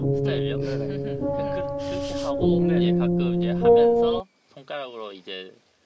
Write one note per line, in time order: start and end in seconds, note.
0.00 1.20 C#3
1.20 2.40 C#4
2.41 3.61 F3
3.61 4.20 A#3